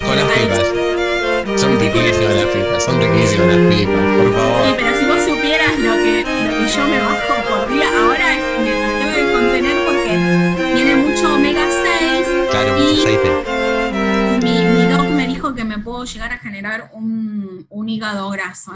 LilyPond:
<<
  \new Staff \with { instrumentName = "violin" } { \time 4/4 \tempo 4 = 125 dis''4 d''8 dis''8 f''4 dis''4~ | dis''4 d''4 c''2 | ais'4 dis''4 f''4 g''8 gis''8 | ais''4 gis''8 g''8 f''2 |
g''2 gis''4 f''4 | g''8 gis''16 ais''16 gis''4 g''4 gis''4 | g''2 e''4 c''4 | f''4 e''4 f''2 | }
  \new Staff \with { instrumentName = "violin" } { \time 4/4 ais'2 d''8 c''8 ais'4 | c''4. ais'4. gis'4 | g'4. c''8 ais'2~ | ais'4 dis''2 d''8 c''8 |
ais'4 c''2 gis'4 | cis''4 c''2. | cis''4 c''2 g'4 | c''4 ais'4 a'2 | }
  \new Staff \with { instrumentName = "viola" } { \time 4/4 g'4 f'2 g'4 | f'2 g'4 f'4 | d'4 c'8 gis'8 g'8 f'8 dis'4 | f'4 dis'4 c''4 ais'8 gis'8 |
g'8 f'8 dis'2 f'4~ | f'2 e'4 f'4~ | f'4 e'8 f'8 g'4 e'8 d'8 | c'1 | }
  \new Staff \with { instrumentName = "cello" } { \time 4/4 g8 a8 ais4. a8 g4 | a4 ais4 e4 f4 | g4 c'4 d'4 dis'4 | d'4 c'8 ais8 gis4 ais4 |
dis'8 d'8 c'8 ais8 gis4 cis'8 c'8 | ais4 f4 c'8 ais8 gis4 | ais4 c'8 cis'8 c'4 ais4 | a4 g4 f2 | }
>>